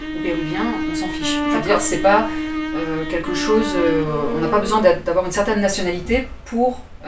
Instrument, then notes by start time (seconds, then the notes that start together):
viola
0.00 D#4
1.21 D4
1.60 D#4
3.25 D4
4.07 A#3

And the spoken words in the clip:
ou péruvien, on s'en fiche. Je veux dire, c'est pas quelque chose. on n'a pas besoin d'avoir une certaine nationalité pour